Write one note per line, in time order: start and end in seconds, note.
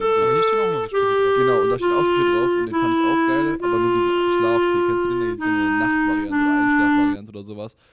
0.00 0.89 A4
0.91 1.79 G4
1.79 2.68 F4
2.69 3.59 E4
3.59 5.37 F4
5.37 6.27 D#4
6.27 7.16 D4